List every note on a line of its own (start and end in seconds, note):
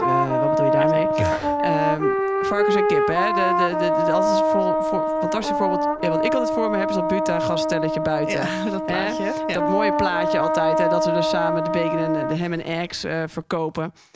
0.00 0.28 F4
0.28 1.41 D#4
1.41 1.98 D4
1.99 2.56 G4
2.56 3.13 G#4
3.14 3.71 F4
3.71 5.42 D#4
5.43 5.98 D4
5.98 9.55 D#4
9.55 10.12 D4
10.12 12.41 D#4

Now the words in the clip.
Eh, wat bedoel je daarmee? Ehm, varkens en kippen, hè? De, de, de, de, altijd voor, voor, fantastisch voorbeeld. Ja, wat ik altijd voor me heb, is dat Buta gasstelletje buiten. Ja, dat plaatje. Ja. Dat mooie plaatje altijd. Hè, dat we er samen de bacon en de ham en eggs eh, verkopen.